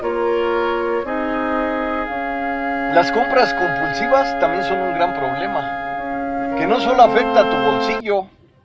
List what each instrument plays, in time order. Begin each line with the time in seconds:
0.00 bassoon A#3, clarinet F4, oboe A#4, flute C#5
1.03 bassoon C4, clarinet D#4, oboe G#4, flute D#5
2.05 clarinet C#4, bassoon C#4, flute F5
3.89 bassoon C#3
5.96 bassoon C#4
6.50 oboe A#4
6.98 bassoon A3, clarinet C4, oboe C5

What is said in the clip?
Las compras compulsivas también son un gran problema, que no solo afecta a tu bolsillo,